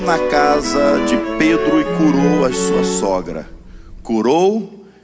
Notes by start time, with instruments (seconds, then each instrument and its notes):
0.00 cello B3, viola D4, violin F#4 B4
0.32 cello A3, viola C#4
0.62 cello G#3, viola B3, violin E4 E5
0.96 violin D5
1.23 cello A3, viola A3, violin C#5
1.54 violin F#4
1.84 cello F3, viola G#3, violin G#4
2.17 violin B4
2.48 cello F#3, viola C#4, violin F#4 A4